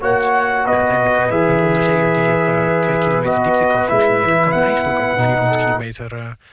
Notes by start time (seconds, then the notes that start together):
0.00 A#3 F#4 C#5 F#5
0.65 B3 B4 D#5
1.30 E3 G#4 E5
3.24 B3 F#4 D#5
3.88 G#3 E4 E5
4.23 E3
4.52 B3 F#5
5.17 B2 D#4
5.48 A4